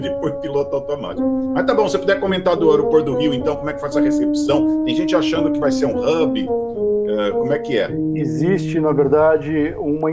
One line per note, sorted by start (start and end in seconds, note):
0.00 1.12 C#4
1.16 1.69 C4
1.69 2.25 C#4
2.27 2.55 F#3
2.55 2.82 G#3
2.82 3.10 A#3
3.11 3.39 B3
3.40 3.92 C#4
3.92 4.48 D4
4.49 5.33 D#4
5.34 5.62 D4
5.62 5.90 C4
5.93 6.19 B3
6.19 6.46 C4
6.46 6.74 A#3
6.74 7.30 G#3
7.31 7.87 A#3
7.89 9.01 D#3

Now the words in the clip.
de pôr piloto automático. Mas tá bom, se puder comentar do aeroporto do Rio, então, como é que faz a recepção? Tem gente achando que vai ser um hub. Uh, como é que é? Existe, na verdade, uma